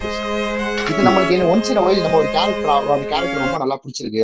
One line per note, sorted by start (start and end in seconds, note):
0.00 0.90 G#3
0.00 3.57 G#4
0.00 0.89 C5
0.00 0.57 D#5
0.59 0.89 F#5
0.89 1.35 C#4
0.89 1.34 C#5
0.89 1.33 E5
1.34 3.11 G#3
1.34 3.15 C5
1.34 3.13 D#5
3.11 3.56 C#4
3.11 3.36 C#5
3.11 3.57 F5
3.36 3.57 C5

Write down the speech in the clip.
this. இது நம்மளுக்கு என்ன ஒன்ஸ் இன் ஒயில் நம்ம ஒரு கேரக்டர் ஆடுறோம் அந்த கேரக்டர் ரொம்ப நல்லா பிடிச்சிருக்கு